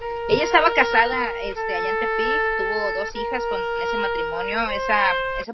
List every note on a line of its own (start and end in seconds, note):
0.00 1.55 A#4
1.55 3.11 A4
3.14 4.66 A#4
4.66 5.44 C5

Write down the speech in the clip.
Ella estaba casada este, allá en Tepic, tuvo dos hijas con ese matrimonio, esa, esa